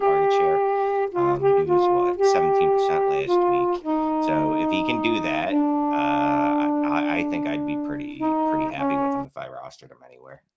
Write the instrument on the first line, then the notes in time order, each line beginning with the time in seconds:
saxophone
0.00 G4
1.11 F4
1.39 G4
1.64 F4
2.16 G4
3.24 F4
3.81 D#4
5.44 D4
8.16 D#4
8.74 C#4